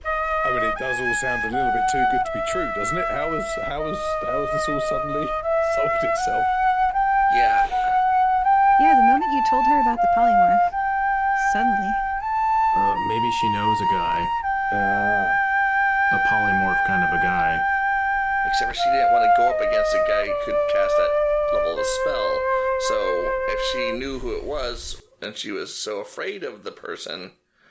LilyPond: \new Staff \with { instrumentName = "flute" } { \time 4/4 \tempo 4 = 80 dis''4 gis''4 fis''4 e''4~ | e''4 dis''2~ dis''16 e''8.~ | e''16 fis''4 g''4 fis''4 g''8.~ | g''16 a''4 f''4 g''4.~ g''16~ |
g''16 a''4 ais''2 g''8.~ | g''1~ | g''4 f''4 dis''4 d''4~ | d''4 c''2. | }